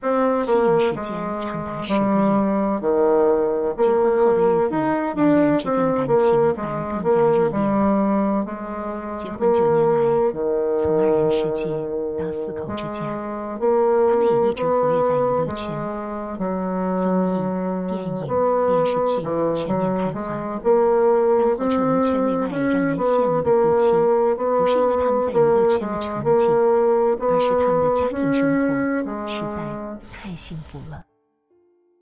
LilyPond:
\new Staff \with { instrumentName = "bassoon" } { \time 4/4 \tempo 4 = 64 c'8 ais8 gis4 g4 dis4 | ais4 dis'8 d'8 c'8 ais8 gis8 ais8 | g4 gis4 ais4 dis4~ | dis4. gis4 ais4 b8~ |
b8 gis4 fis2 b8~ | b8 e8 fis8 gis8 ais4 c'4 | cis'8 b8 ais4 b4 ais8 gis8 | ais4 b4 cis'4 gis4 | }